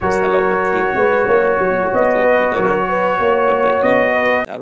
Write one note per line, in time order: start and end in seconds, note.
0.00 0.94 F#3
0.00 4.45 F#4
0.00 0.96 A#4
0.00 1.92 C#5
0.94 1.26 G#3
0.94 1.26 B4
1.26 1.59 A#3
1.26 2.22 C#5
1.59 1.91 F#3
1.92 2.56 B3
1.92 2.55 D#5
2.22 2.53 B4
2.53 3.19 F#3
2.53 2.85 A#4
2.53 3.82 C#5
2.88 3.20 B4
3.19 3.82 A#3
3.19 4.12 C#5
3.82 4.45 B3
3.82 4.45 D#5
4.12 4.44 B4